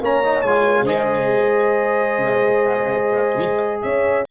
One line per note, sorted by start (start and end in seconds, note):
0.00 0.42 A#3
0.00 0.23 C#4
0.00 0.83 C#5
0.00 0.41 A#5
0.23 0.45 D#4
0.41 3.83 G#3
0.41 0.86 F4
0.41 0.84 G#5
0.83 4.25 G#4
0.83 3.81 C5
0.83 3.82 D#5
3.82 4.25 C#4
3.82 4.25 C#5
3.82 4.24 E5